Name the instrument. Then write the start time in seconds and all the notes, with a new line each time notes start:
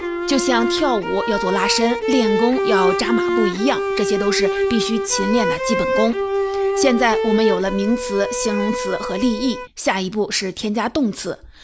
violin
0.00 F4
1.01 A#4
2.01 A4
2.54 G4
3.03 F4
3.56 G4
5.09 B4
5.57 C5
6.12 G4
7.09 A4
7.64 B4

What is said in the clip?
就像跳舞要做拉伸，练功要扎马步一样，这些都是必须勤练的基本功。现在我们有了名词、形容词和立意，下一步是添加动词。